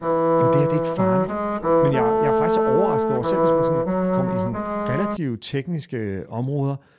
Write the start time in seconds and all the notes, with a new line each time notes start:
0.01 E3
0.96 F#3
1.27 G#3
1.62 E3
1.91 A3
3.21 E3
3.85 F#3
4.52 G#3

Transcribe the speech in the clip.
jamen det her det er ikke farligt. Men jeg, jeg er faktisk overrasket over, selv hvis man sådan kommer i sådan relativt tekniske områder,